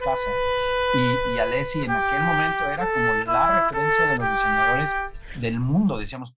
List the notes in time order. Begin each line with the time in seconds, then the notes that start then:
0.00 B4
1.87 G4
2.78 A4
3.25 E4
3.73 A4
4.19 G4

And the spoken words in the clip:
casa. Y, y Alessi en aquel momento era como la referencia de los diseñadores del mundo. Decíamos,